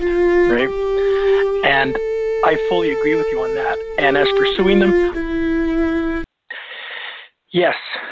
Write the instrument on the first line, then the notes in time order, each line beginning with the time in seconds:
viola
0.00 F4
0.58 G4
1.72 A4
3.98 G4
4.56 F4
5.14 E4